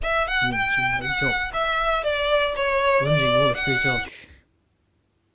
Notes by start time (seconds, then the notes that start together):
0.02 E5
0.27 F#5
0.51 G5
1.00 F#5
1.53 E5
2.03 D5
2.55 C#5
3.05 D5
3.54 F#5